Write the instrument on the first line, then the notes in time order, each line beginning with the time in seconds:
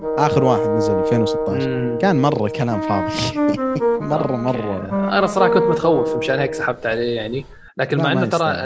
bassoon
0.00 D#3
2.70 D#4
3.34 D4
3.56 C4
3.78 A#3
3.99 G#3
4.89 G3
5.13 G#3
5.36 A#3
5.79 D#3